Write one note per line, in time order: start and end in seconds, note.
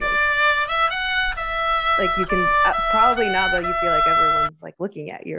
0.00 0.68 D5
0.68 0.90 E5
0.90 1.35 F#5
1.36 2.26 E5
2.28 2.71 D5
2.71 3.15 E5
3.15 3.60 F#5
3.62 4.49 E5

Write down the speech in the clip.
Like, like you can uh, probably not, but you feel like everyone's like looking at you